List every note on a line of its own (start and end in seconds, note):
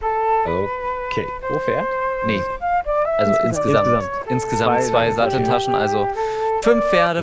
0.01 0.46 A4
0.46 1.40 B4
1.41 2.59 C5
2.60 2.83 F5
2.85 3.05 D5
3.05 3.52 E5
3.54 4.00 D5
4.00 4.24 C#5
4.25 5.20 A4
5.20 6.15 G4
6.15 6.62 A4
6.62 7.07 D5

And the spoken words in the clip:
okay. Pro Pferd? Nee, also Insgesamt. insgesamt. Insgesamt. Insgesamt, Zwei zwei, Satteltaschen. Satteltaschen, also fünf Pferde,